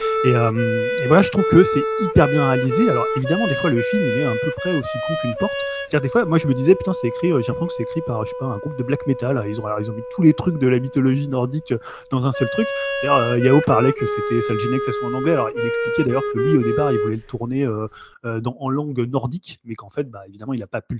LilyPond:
\new Staff \with { instrumentName = "clarinet" } { \time 4/4 \tempo 4 = 112 a'4 b'4. a'4. | b'4 a'4 cis''4 b'4~ | b'8 cis''8 dis''4 cis''4 b'4~ | b'1~ |
b'1~ | b'2. cis''4~ | cis''4 b'8 a'8 gis'2~ | gis'4 ais'4 gis'8 g'8 gis'4 | }